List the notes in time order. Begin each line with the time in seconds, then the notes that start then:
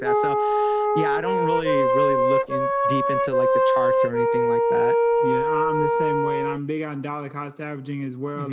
0.00 G#4
1.21 A#4
1.63 C5
2.47 C#5
3.29 C5
4.11 A#4